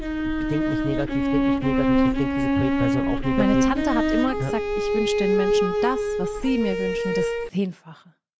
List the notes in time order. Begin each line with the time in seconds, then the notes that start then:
0.00 D#4
1.08 C#4
1.61 C4
2.14 C#4
3.22 C4
3.75 D#4
4.28 G#4
6.43 A#4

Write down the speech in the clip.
denk nicht negativ, denk nicht negativ, sonst denkt diese Person auch Meine negativ. Tante hat immer gesagt, ich wünsche den Menschen das, was sie mir wünschen, das Zehnfache.